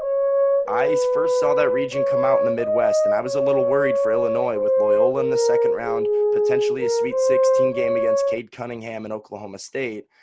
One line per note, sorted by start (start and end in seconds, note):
0.00 0.65 C#5
0.65 1.91 B4
1.91 2.55 C#5
2.57 3.22 D#5
3.22 4.51 C#5
4.52 5.14 C5
5.14 5.79 A#4
5.82 6.78 G#4
6.78 7.09 A#4
7.09 7.72 C5
7.72 8.36 C#5